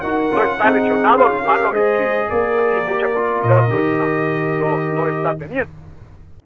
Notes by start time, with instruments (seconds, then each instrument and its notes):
0.00 tuba D#4, trombone F#4, horn A#4, trumpet F#5
0.31 tuba C#4, trombone F4
0.58 tuba C4, trombone D#4, horn G#4
1.14 tuba C#4, trombone F4, trumpet F5
1.42 trombone G4, horn A#4
1.71 tuba G#3, trombone G#4, horn C5, trumpet D#5
2.29 tuba A#3, horn A#4, trumpet D5
2.86 trombone G4
3.15 trombone F4
3.42 tuba A#2, trumpet D#5
3.69 tuba D#3, trombone G4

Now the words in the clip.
no está lesionado lo malo es que así mucha continuidad no está no no está teniendo